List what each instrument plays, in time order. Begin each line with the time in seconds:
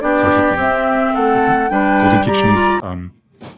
0.00 bassoon B3, clarinet D4, oboe G4, flute D5
0.55 bassoon C4, clarinet C4, flute E5
1.13 bassoon A3, oboe A4, flute F#5
1.69 bassoon G3, clarinet D4, oboe B4, flute G5
2.25 clarinet G4, oboe D5, flute A#5
2.53 clarinet F4